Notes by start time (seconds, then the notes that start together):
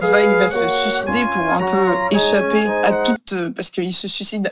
0.00 G#3 G#4 B4 F5
0.50 A#3 F#4 C#5 F#5
1.05 C#4 F4 G#5
1.58 F#3 F#4 A#5
1.86 F4
2.10 G#3 D#4 G#5
2.38 C#4
2.64 D#4 C5
2.91 F#5